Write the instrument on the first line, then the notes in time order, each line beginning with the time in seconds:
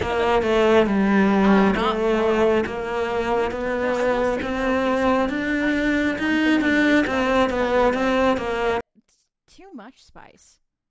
cello
0.01 A#3
0.42 A3
0.86 G3
1.76 A3
2.66 A#3
3.51 B3
4.42 C4
5.29 D4
6.18 D#4
6.60 D4
7.06 C4
7.49 B3
7.93 C4
8.37 A#3